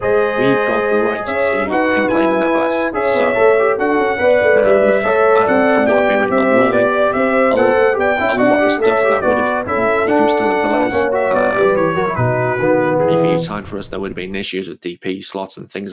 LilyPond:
<<
  \new Staff \with { instrumentName = "trumpet" } { \time 4/4 \tempo 4 = 143 dis''2. e''4 | fis''4 gis''2 e''4~ | e''4 fis''2 e''4~ | e''4 fis''4 g''4 e''4 |
d''4 e''4 fis''4 g''4 | fis''4 e''4 d''4 e''4 | fis''2~ fis''8 e''8 d''4 | cis''4 b'2 gis'4 | }
  \new Staff \with { instrumentName = "horn" } { \time 4/4 c''2. cis''4 | b'2. cis''4~ | cis''4 a'4 d''2 | cis''4 d''2 c''4 |
d''4 c''2 d''8 e''8 | d''4 cis''4 b'4 a'4~ | a'4. b'8 cis''4. b'8~ | b'8 ais'8 fis'2 e'4 | }
  \new Staff \with { instrumentName = "trombone" } { \time 4/4 gis'1 | fis'4 e'2 gis'4 | a'8 g'8 fis'4 b'2 | a'2 g'2~ |
g'2 a'4 g'8 e'8 | fis'8 g'8 a'8 g'8 fis'4 e'4 | d'2 cis'8 fis'4 g'8~ | g'8 fis'16 e'16 dis'4 b2 | }
  \new Staff \with { instrumentName = "tuba" } { \time 4/4 gis2. cis'4 | dis'4 e'2 cis'8 b8 | a4 d'8 cis'8 b8 a8 g4 | a4 c'4 b4 c'4 |
b4 c'4 b8 a8 b8 cis'8 | d'4 a4 b4 cis'4 | d'2 ais4 b8 g8 | e8 fis8 b,4 dis4 e4 | }
>>